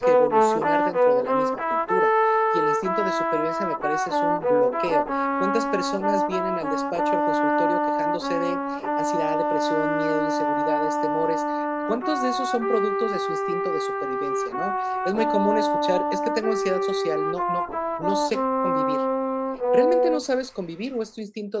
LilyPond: \new Staff \with { instrumentName = "trombone" } { \time 4/4 \tempo 4 = 95 b8 a8 d'8 b8 c'8 e'8 a'4~ | a'8 e'4. fis'8 d'8 b8 e'16 d'16 | cis'4. d'8 e'8 cis'8 d'4~ | d'4 cis'4 d'2~ |
d'2. fis'4 | g'2. fis'4 | d'2 g'4. f'8 | e'8 d'8 c'2 b4 | }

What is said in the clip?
que evolucionar dentro de la misma cultura, y el instinto de supervivencia me parece es un bloqueo. ¿Cuántas personas vienen al despacho, al consultorio quejándose de ansiedad, depresión, miedo, inseguridades, temores? ¿Cuántos de esos son productos de su instinto de supervivencia, no? Es muy común escuchar: "Es que tengo ansiedad social, no no no sé convivir". ¿Realmente no sabes convivir o es tu instinto